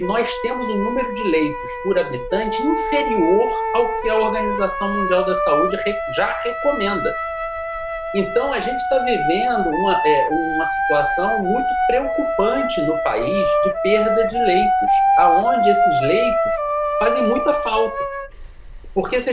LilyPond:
\new Staff \with { instrumentName = "flute" } { \time 4/4 \tempo 4 = 105 b'1 | a'2. b'4 | cis''4 d''4 e''2~ | e''2. fis''4~ |
fis''4 a''4 g''2 | fis''4 e''2 d''4 | e''4 fis''4 g''4 f''4 | e''4 d''2 cis''4 | }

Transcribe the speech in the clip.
nós temos um número de leitos por habitante inferior ao que a Organização Mundial da Saúde re, já recomenda. Então, a gente está vivendo uma, é, uma situação muito preocupante no país de perda de leitos, aonde esses leitos fazem muita falta. Porque se a